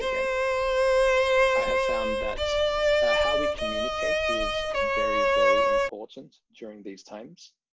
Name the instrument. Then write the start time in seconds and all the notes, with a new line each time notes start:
violin
0.00 C5
2.37 D5
3.57 D#5
4.73 C#5